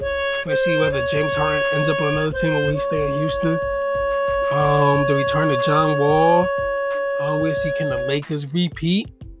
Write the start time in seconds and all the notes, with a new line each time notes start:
0.00 C#5
0.46 C5
0.91 C#5
2.32 C5
2.73 C#5